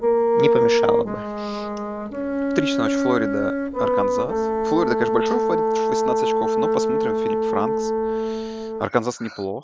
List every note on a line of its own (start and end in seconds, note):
0.00 1.04 A#3
1.04 2.10 G#3
2.10 3.70 C#4
3.73 4.26 B3
4.27 8.82 A3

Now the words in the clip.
не помешало бы. В 3 часа ночи Флорида, Арканзас. Флорида, конечно, большой фаворит, 18 очков, но посмотрим Филипп Франкс. Арканзас неплох.